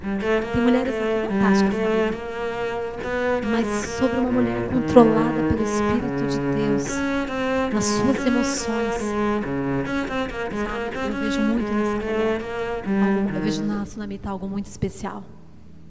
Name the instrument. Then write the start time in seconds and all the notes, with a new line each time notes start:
cello
0.02 G3
0.21 A3
0.42 A#3
0.87 A3
1.29 G3
1.71 A3
2.12 A#3
3.03 B3
3.43 A#3
3.62 G#3
3.85 A#3
4.27 A#2
4.71 D#3
5.56 G#3
6.00 C#3
6.88 C#4
7.28 C4
7.71 G#3
8.17 C#4
8.57 A#3
9.00 G#3
9.44 C#3
9.86 C#4
10.08 C4
10.30 A#3
10.51 G#3
10.69 A#3
10.94 C4
11.12 C#4
11.59 G#3
12.00 A3
12.40 A#3
12.86 G3
13.29 D#3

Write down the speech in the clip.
Tem mulheres aqui fantásticas na Bíblia. Mas sobre uma mulher controlada pelo Espírito de Deus, nas suas emoções. Sabe, eu vejo muito nessa mulher. Algo, eu vejo na Sunamita algo muito especial.